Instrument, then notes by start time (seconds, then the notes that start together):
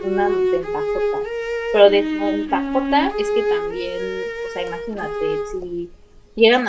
viola
0.00 F#4
0.63 G#4
1.25 A#4
1.85 D#4
2.49 C#4
3.10 G#4
3.70 A#4
4.97 G#4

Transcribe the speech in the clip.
una ventajota. Pero desventajota es que también, o sea, imagínate, si llegan